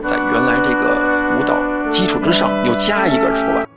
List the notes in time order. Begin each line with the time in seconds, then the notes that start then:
0.00 B3 D4 F#4 D5
1.83 A3
2.19 G3 B4 E5
2.93 A3 C#4 A4
3.30 G4